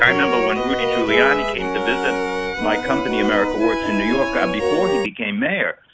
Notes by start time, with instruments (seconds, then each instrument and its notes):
0.00 tuba F#3, violin A#4 C#5
0.06 saxophone F#4
0.54 tuba B3, violin B4 D#5
0.78 tuba A#3
1.06 tuba G#3, saxophone G#4, violin E5
1.55 tuba F#3, saxophone C#4, violin A#4 F#5
2.55 tuba B3, saxophone D#4, violin B4
2.84 tuba C#4, saxophone E4
3.07 tuba D#4, saxophone F#4
3.32 tuba B3, saxophone D#4
3.55 tuba E4, saxophone E4, violin G#5
3.83 tuba D#4
4.09 tuba C#4, violin C#5
4.32 tuba B3
4.57 tuba A#3, saxophone F#4, violin A#5
4.82 saxophone G4